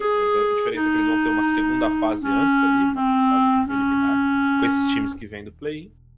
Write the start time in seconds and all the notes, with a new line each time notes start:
0.00 G#4
0.73 D#4
2.21 C#4
2.95 C4
3.66 C#4